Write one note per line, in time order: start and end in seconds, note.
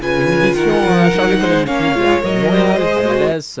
0.00 0.55 C#3
0.00 1.12 F4
0.00 0.55 B4
0.00 0.54 G#5
0.54 0.83 D#3
0.54 1.38 A#4
0.54 1.65 F#5
0.84 1.12 F3
1.13 1.41 F#3
1.13 1.66 D#4
1.38 1.67 G#3
1.38 1.65 C5
1.65 1.94 A#3
1.65 1.94 C#4
1.65 2.48 C#5
1.65 2.21 F5
1.94 2.22 G#3
1.94 2.21 F4
2.21 2.76 F#3
2.21 2.77 A#4
2.21 3.33 D#5
2.53 2.66 C5
2.66 2.74 A#4
2.74 3.31 G#3
2.74 3.04 G#4
2.74 3.30 C5
3.04 3.32 F#4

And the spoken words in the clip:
une édition euh, chargée comme d'habitude, Impact de Montréal, MLS,